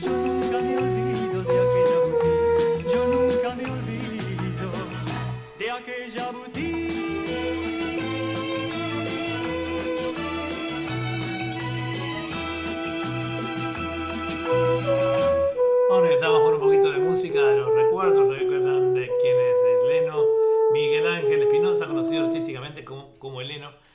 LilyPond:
\new Staff \with { instrumentName = "horn" } { \time 4/4 \tempo 4 = 85 fis'2 b'4 ais'4 | b'4 a'2.~ | a'1~ | a'1~ |
a'1~ | a'8 b'8 cis''4 b'4 a'8 g'8 | fis'8 gis'8 a'8 g'8 fis'4 b'4~ | b'8 a'4. gis'4 e'4 | }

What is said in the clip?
Yo nunca me olvido de aquella boutique. Yo nunca me olvido de aquella boutique. Ahora estamos con un poquito de música de los recuerdos. Recuerdan quién es Leno. Miguel Ángel Espinosa, conocido artísticamente como, como Eleno,